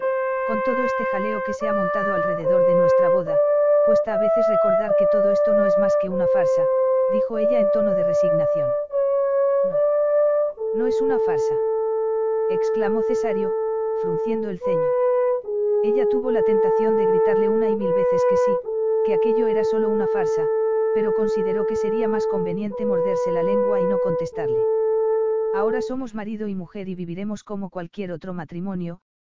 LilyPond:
\new Staff \with { instrumentName = "horn" } { \time 4/4 \tempo 4 = 74 c''2 d''4 c''4 | d''4 e''4 d''4. c''8~ | c''4 d''2 cis''4 | d''4 a'2.~ |
a'2 b'4 gis'4 | a'2 b'4 a'4~ | a'1 | b'2 a'2 | }